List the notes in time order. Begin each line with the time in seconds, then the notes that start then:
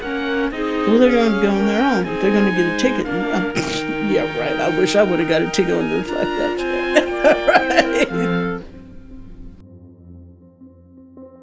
0.00 A#3 C#4 A#4 F#5
0.51 C4 D#4 G#4 D#5
1.02 C#4 F5
1.52 A#3 A#4 G5
2.03 C4 D#4 G#4 G#5
2.52 G#3 C5
3.04 A#3 D4 A#4 F5
3.54 D#3 D#4 G5
5.03 D#4
5.79 G#5
6.05 D4 F4 A#5
6.57 C4 C5 G#5
7.05 A#3 D5 G5
7.55 C4 E4 C5
7.83 A#4
8.07 F3 C4 A4 F5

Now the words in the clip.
Well, they're going to go on their own. They're going to get a ticket. Uh, yeah, right. I wish I would have got a ticket on the fuck that shit. right.